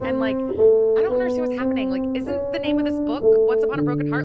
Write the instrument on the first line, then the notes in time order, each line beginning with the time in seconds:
tuba
0.00 C4
0.57 A3
1.08 B3
1.59 C4
2.26 C#4
2.64 D4
3.21 A3
3.73 D3